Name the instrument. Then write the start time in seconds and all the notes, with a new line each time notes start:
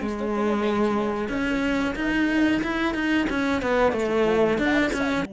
cello
0.00 G#3
1.28 C#4
1.95 D#4
2.63 E4
2.94 D#4
3.29 C#4
3.61 B3
3.92 A3
4.58 D4
4.93 C#4